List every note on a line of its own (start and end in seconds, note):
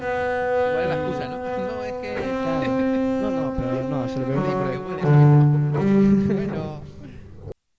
0.00 2.17 B3
2.19 4.34 C4
4.34 5.03 F#3
5.03 5.75 D3
5.78 6.50 G3